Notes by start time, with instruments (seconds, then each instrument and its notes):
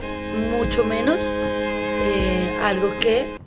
0.00 cello G#3, viola D#4, violin C5 G#5